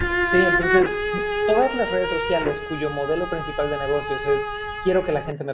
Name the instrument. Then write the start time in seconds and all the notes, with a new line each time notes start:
cello
0.00 F4
0.61 F#4
0.85 G#4
1.62 A#4
2.48 G#4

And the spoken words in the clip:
Sí, entonces todas las redes sociales cuyo modelo principal de negocios es quiero que la gente me